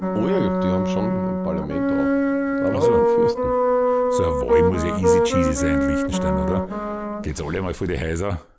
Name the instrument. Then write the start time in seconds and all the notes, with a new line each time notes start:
bassoon
0.00 F#3
1.67 C#4
2.79 A#3
3.34 B3
4.46 A#3
4.71 G#3
5.02 A#3
5.29 C4
5.54 C#4
6.11 F#3
6.69 G#3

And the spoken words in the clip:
Oh ja, die haben schon ein Parlament auch. Aber Ach so. halt Fürsten. So ein Wahl muss ja easy cheesy sein in Liechtenstein, oder? Geht's alle mal vor die Häuser